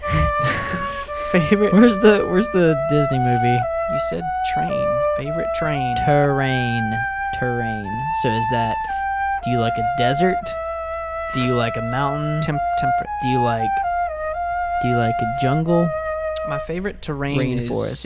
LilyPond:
\new Staff \with { instrumentName = "flute" } { \time 4/4 \tempo 4 = 115 d''4 cis''4 d''2~ | d''4 e''4 fis''4 e''4 | fis''4 d''4 e''4 fis''4 | g''2. a''4~ |
a''4 g''4 f''2 | e''1 | f''4 gis''4 g''8 f''8 dis''8 f''8~ | f''2 dis''2 | }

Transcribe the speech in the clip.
Favorite? where's the where's the Disney movie? You said train. Favorite train. Terrain. Terrain. So is that do you like a desert? Do you like a mountain? Temp- temperate. do you like do you like a jungle? My favorite terrain Rainforest.